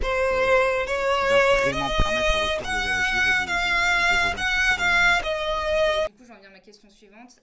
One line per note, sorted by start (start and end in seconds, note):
0.02 0.87 C5
0.87 1.72 C#5
1.72 2.59 D#5
2.63 3.47 F#5
3.47 4.34 F5
4.37 4.78 F#5
4.78 5.21 F5
5.23 6.07 D#5